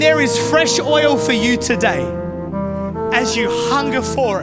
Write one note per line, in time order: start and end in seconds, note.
0.00 0.83 A#3
0.85 1.68 D#3
1.69 2.50 F3
2.50 2.92 G3
2.93 3.34 A3
3.34 3.76 A#3
3.76 4.16 A3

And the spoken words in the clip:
there is fresh oil for you today as you hunger for